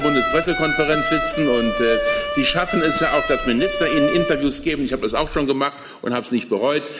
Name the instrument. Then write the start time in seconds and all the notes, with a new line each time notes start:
violin
0.00 E5
0.47 F#5
0.90 E5
1.32 D5
2.66 E5
3.58 D5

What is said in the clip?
Bundespressekonferenz sitzen und äh, Sie schaffen es ja auch, dass Minister Ihnen Interviews geben. Ich habe das auch schon gemacht und habe es nicht bereut.